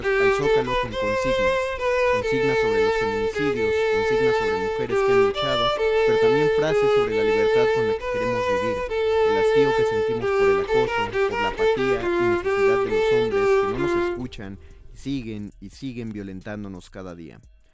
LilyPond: \new Staff \with { instrumentName = "violin" } { \time 4/4 \tempo 4 = 135 g'4 a'8 b'8 c''2 | b'4 a'2~ a'8 gis'8 | a'2. g'4 | d''4 a'2 gis'4 |
a'2 b'2 | a'2. g'4 | a'8 ais'8 g'8 ais'8 a'8 g'8 f'4 | g'4 a'4 g'4 f'4 | }